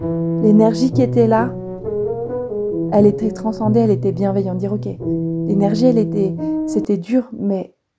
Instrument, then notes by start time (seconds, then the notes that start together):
tuba
0.00 E3
0.92 B2
1.37 F#3
1.83 G#3
2.05 A#3
2.28 B3
2.49 G#3
2.71 E3
2.98 C#3
3.21 F#3
3.64 B2
5.02 E3
6.38 D#4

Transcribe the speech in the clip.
l'énergie qui était là, elle était transcendée, elle était bienveillante. Dire, ok, l'énergie, elle était, c'était dur, mais,